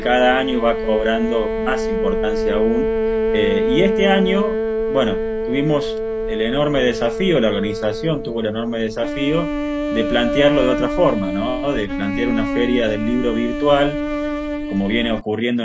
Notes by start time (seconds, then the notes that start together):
0.00 A3
9.02 D4
11.87 C#4
12.85 D4